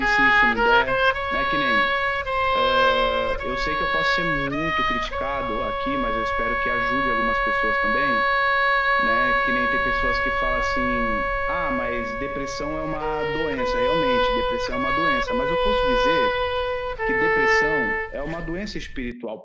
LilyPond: \new Staff \with { instrumentName = "oboe" } { \time 4/4 \tempo 4 = 106 gis'4 ais'8 c''8 cis''2 | c''2 cis''2 | dis''4 cis''2.~ | cis''1~ |
cis''1~ | cis''2. ais'4 | b'2 cis''4 b'4~ | b'2 a'2 | }